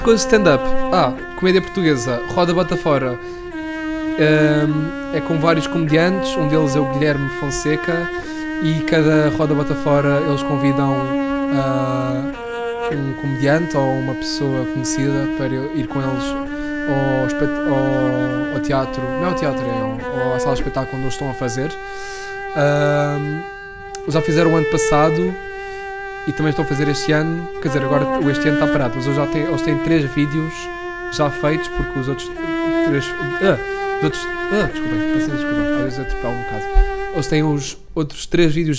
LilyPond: \new Staff \with { instrumentName = "cello" } { \time 4/4 \tempo 4 = 51 c'4 f'2 dis'4 | cis'4 c'4 f'4 dis'4 | cis'2~ cis'8 ais8 dis'4~ | dis'4. cis'8 d'2 |
c'4 b8 g'2~ g'8~ | g'8 a'4 g'2 c'8 | d'8 e'4 f'2 e'8 | f'8 g'8 f'8 dis'8 d'8 g'4. | }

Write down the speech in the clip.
coisas stand-up. Ah, comédia portuguesa. Roda Bota Fora. Um, é com vários comediantes. Um deles é o Guilherme Fonseca. E cada Roda Bota Fora eles convidam ah, um comediante ou uma pessoa conhecida para ir com eles ao, ao- ao teatro. Não é ao teatro, é ao, à sala de espetáculo onde eles estão a fazer. Um, já fizeram o ano passado e também estão a fazer este ano. Quer dizer, agora este ano está parado, mas eles já têm, eles têm três vídeos já feitos porque os outros três. ah, os outros. Ah, desculpem, peço desculpa, às vezes atropelo um bocado. Eles têm os outros três vídeos